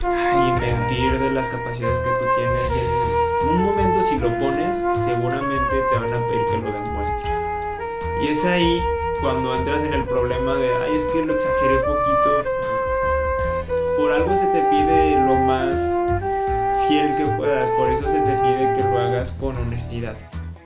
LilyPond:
\new Staff \with { instrumentName = "flute" } { \time 4/4 \tempo 4 = 100 f'4 ais'2 c''4~ | c''8 ais'4. a'4 f'4~ | f'4 cis''8 c''8 ais'4 gis'4~ | gis'4 ais'2.~ |
ais'8. b'2 c''4 d''16~ | d''8. c''2 b'4 g'16~ | g'2 f'4 g'4~ | g'4 a'4 g'2 | }